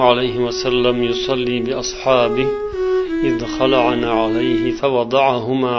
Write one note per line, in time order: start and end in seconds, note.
0.00 2.04 F#4
2.05 2.72 G#4
2.72 3.07 F#4
3.07 3.41 E4
3.41 4.09 D#4
4.10 4.78 E4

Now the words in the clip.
عليه وسلم يصلي بأصحابه إذ خلعنا عليه فوضعهما